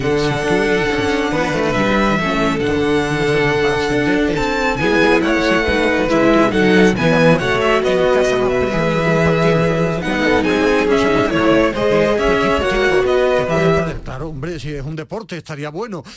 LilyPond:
<<
  \new Staff \with { instrumentName = "violin" } { \time 4/4 \tempo 4 = 138 fis''1 | e''2 fis''2~ | fis''2 a''4 gis''4 | fis''2 e''4 fis''4 |
gis''4 fis''8 e''8 dis''4. e''8~ | e''2. fis''4 | gis''4 e''4 cis''4 dis''4 | e''4 fis''4 dis''4 e''4 | }
  \new Staff \with { instrumentName = "violin" } { \time 4/4 a'2. b'4~ | b'4 a'2.~ | a'2. gis'4 | cis''4 b'2 a'4 |
b'4 cis''4 b'2~ | b'2.~ b'8 a'8 | gis'2 cis''4 c''4 | cis''2 b'2 | }
  \new Staff \with { instrumentName = "viola" } { \time 4/4 d'1~ | d'4 cis'4 d'2~ | d'2. e'4~ | e'4 dis'4 e'4 dis'4 |
b4 fis'2. | gis'2. dis'4~ | dis'4 cis'8 dis'8 e'4 gis'4~ | gis'4 fis'2 g'4 | }
  \new Staff \with { instrumentName = "cello" } { \time 4/4 d4 d'4 cis'4 b8 a8 | g4 a4 d2~ | d4 d'4 c'4 b4 | a2 gis4 fis4 |
e4 a4 b4 b,4 | e2. b4 | c'4 cis'4 a4 gis4 | cis'4 ais4 b4 e4 | }
>>